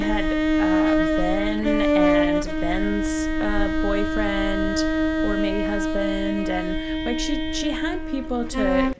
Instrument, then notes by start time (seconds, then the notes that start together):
viola
0.00 D#4
1.63 D4
2.46 D#4
8.52 C4